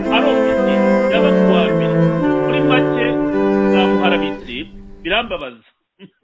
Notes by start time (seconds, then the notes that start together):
0.00 A3 C4 E4 C5
0.56 G3 B3
1.11 F#3 A3 D4
1.67 E3 E4
2.19 D3 D4 F#4
3.30 G3 G4 B4